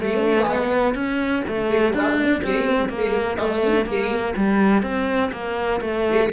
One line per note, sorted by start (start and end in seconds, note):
0.00 0.46 A3
0.46 0.94 B3
0.94 1.43 C#4
1.47 1.93 A3
1.93 2.41 D4
2.43 2.89 C4
2.89 3.37 A#3
3.39 3.85 A3
3.85 4.34 A#3
4.36 4.82 G3
4.82 5.30 C4
5.31 5.80 A#3
5.81 6.29 A3